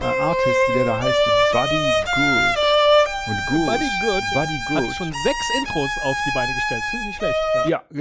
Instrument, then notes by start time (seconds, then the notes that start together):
violin
0.01 C5
1.01 D5
1.52 D#5
2.06 F5
2.55 D5
3.05 G5
5.13 A#5
5.65 G#5
7.20 D#5